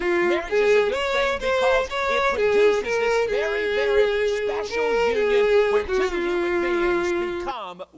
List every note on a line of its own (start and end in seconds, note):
0.00 0.43 F4
0.49 0.92 G#4
0.92 1.39 C#5
1.40 1.87 C5
1.90 2.36 C#5
2.36 2.83 G#4
2.84 3.27 A#4
3.27 4.68 G#4
4.70 5.14 A#4
5.14 5.85 G#4
5.87 6.11 F#4
6.11 7.51 F4